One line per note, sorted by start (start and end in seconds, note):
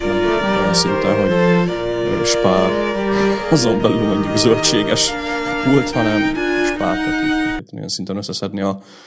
0.00 0.23 A#3
0.00 0.41 F4
0.00 1.28 A#4
0.00 0.81 D5
0.23 0.43 A3
0.41 0.64 G3
0.41 1.26 G4
0.64 0.84 F3
0.84 1.27 D#3
0.84 1.66 C5
1.27 1.69 F3
1.27 2.96 F4
1.27 1.67 A4
1.66 2.12 A#2
1.66 7.58 A#4
1.66 3.78 D5
2.15 2.54 A#3
2.54 2.94 G#3
2.94 3.37 G3
2.94 3.38 G4
3.37 3.79 A#3
3.37 3.59 G#4
3.59 3.80 F4
3.80 5.08 D#3
3.80 5.09 G4
3.80 5.06 D#5
5.06 5.93 A#3
5.06 5.93 D4
5.06 5.91 F5
5.92 6.35 D#4
5.92 6.34 G5
6.34 6.76 D4
6.34 6.75 F4
6.34 6.77 G#5
6.75 7.59 D#4
6.75 7.59 F#5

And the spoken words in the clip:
nem olyan szinten, hogy spár azon belül mondjuk zöldséges pult, hanem spár, tehát így konkrétan olyan szinten összeszedni a,